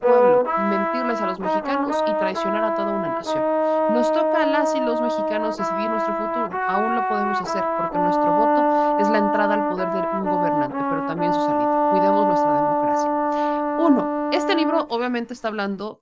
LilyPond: \new Staff \with { instrumentName = "trombone" } { \time 4/4 \tempo 4 = 129 b4 e'2 dis'8 cis'8 | dis'4 e'2 dis'4~ | dis'1 | e'2 fis'2 |
e'4 d'2.~ | d'4 e'4 d'4 cis'4 | d'1~ | d'1 | }